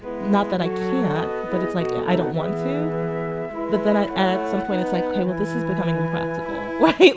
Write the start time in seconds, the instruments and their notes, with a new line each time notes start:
0.00 cello G#3, saxophone B3, horn E4, flute B4
0.56 cello F#3, saxophone F#4, horn A4, flute C#5
1.15 cello B3, flute D#5
1.45 saxophone E4, horn G#4
1.75 cello B2, saxophone F#4, horn A4
2.05 saxophone D#4, flute E5
2.18 flute F#5
2.33 cello E3, saxophone B3, horn G#4, flute E5
3.48 cello G#3, saxophone E4, horn B4
4.07 cello A3, horn C#5, flute F#5
4.65 cello B3, saxophone D#4, horn B4
5.25 cello E3, saxophone E4, flute G#5
6.42 cello E4